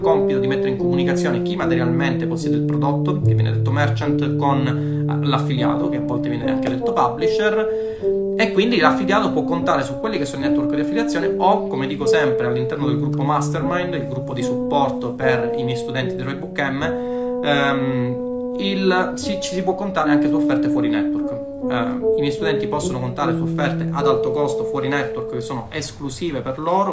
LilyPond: \new Staff \with { instrumentName = "tuba" } { \time 4/4 \tempo 4 = 75 g4 f4 e4 d4 | a,4 d2 d'4 | c'8 ais8 a4 g4 c'4 | cis'4 d'4 g4 a4 |
d4 cis'4 b4 ais4 | fis4 b2. | cis'4 d'4. cis'8 b8 a8 | gis8 fis8 e4 a2 | }